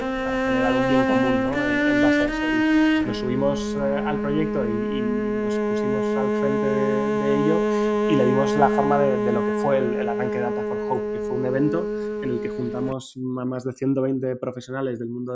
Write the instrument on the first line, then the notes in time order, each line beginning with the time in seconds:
cello
0.00 C4
1.53 D4
2.28 D#4
3.05 G#3